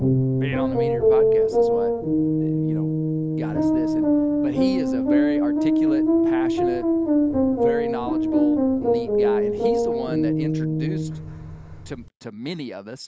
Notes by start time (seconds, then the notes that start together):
0.00 C3
0.52 C4
0.74 A#3
0.99 A3
1.52 A#3
2.02 D#3
3.54 D#4
4.02 D4
4.55 C4
5.05 D4
5.56 D#4
6.06 E4
6.57 F4
6.80 E4
7.06 D4
7.33 C4
7.57 A#3
8.06 D#4
8.31 D4
8.56 C4
8.83 A#3
9.06 G#3
9.59 A#3
10.07 D#3